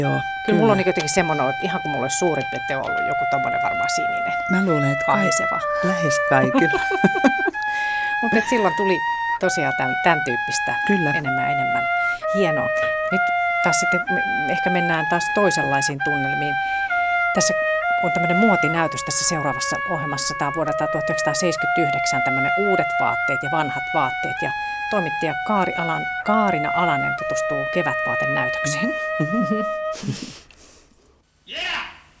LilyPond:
\new Staff \with { instrumentName = "trumpet" } { \time 4/4 \tempo 4 = 64 g''2. f''4~ | f''4 e''4 d''4 g''4 | gis''4 ais''4 fis''4 gis''4 | f''4 dis''4 f''4 g''4 |
gis''4 g''4 f''8 dis''8 f''4 | cis''2 dis''4 f''4~ | f''4 fis''4 gis''4 fis''4 | f''4 dis''2. | }